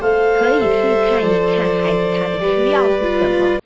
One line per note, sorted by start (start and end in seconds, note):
0.00 0.60 A3
0.00 2.39 A4
0.00 2.41 C5
0.00 0.60 F5
0.60 1.21 G3
0.60 1.20 E5
1.21 2.41 F3
1.21 3.60 D5
2.39 3.60 G3
2.39 2.99 G4
2.39 3.60 B4
3.02 3.60 F4